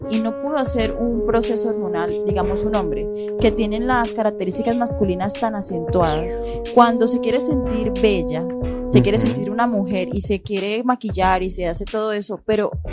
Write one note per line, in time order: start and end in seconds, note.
0.02 1.11 C#4
1.11 4.51 G#3
4.52 5.65 C#4
5.70 6.76 A#3
6.76 10.15 B3